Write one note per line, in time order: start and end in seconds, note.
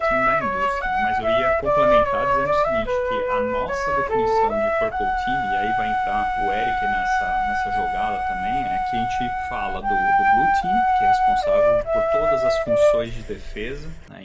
0.00 0.41 E5
0.41 0.81 C#5
0.81 1.22 F#5
1.22 1.63 E5
1.64 2.05 D5
2.05 2.45 C#5
2.45 2.64 D5
2.64 2.84 E5
2.85 3.67 B4
3.67 4.08 C#5
4.09 4.49 A4
4.49 4.90 E5
4.91 9.80 F#5
9.81 10.61 G5
10.61 11.42 F#5
11.42 11.83 D5
11.85 12.66 E5
12.66 13.06 D5